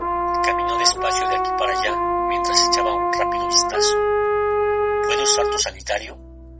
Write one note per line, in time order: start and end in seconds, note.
0.00 0.94 F4
0.95 1.87 F#4
1.87 3.73 F4
3.73 5.60 G#4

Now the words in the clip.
Caminó despacio de aquí para allá mientras echaba un rápido vistazo. ¿Puedo usar tu sanitario?